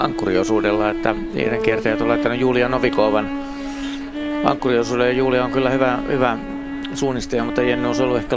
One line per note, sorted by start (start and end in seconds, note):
0.00 1.38 E4
1.39 1.85 A3
1.86 2.32 D4
2.32 4.13 C#4
4.13 4.59 D4
4.59 7.35 C#4
7.35 8.28 D4